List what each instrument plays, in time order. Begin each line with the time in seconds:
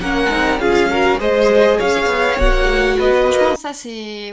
0.00 cello A#3, viola C#4, violin A#4 F#5
0.29 cello C4, viola D#4
0.59 cello C#4, viola F4, violin G#4 F5
0.90 viola F#4, violin A#4
1.18 cello G#3, viola G#4, violin C5 D#5
1.77 cello C#4, violin C#5 F5
2.06 cello B3
2.38 cello A#3, viola F#4, violin F#5
2.98 cello B3, violin B4 D#5
3.26 cello A#3